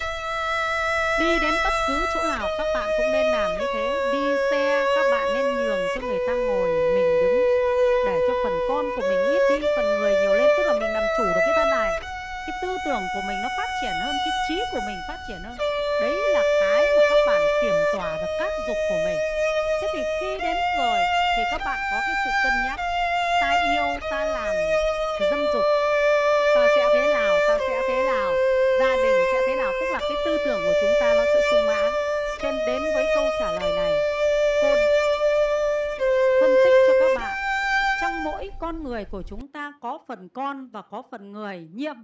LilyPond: \new Staff \with { instrumentName = "violin" } { \time 4/4 \tempo 4 = 50 e''2 dis''4 cis''4~ | cis''4 b'2~ b'8 cis''8 | d''4 e''4 fis''2~ | fis''4 d''2 dis''4~ |
dis''4 f''4 g''4 f''4 | dis''4 d''2 c''4~ | c''4 d''2 dis''4 | d''2 c''4 g''4 | }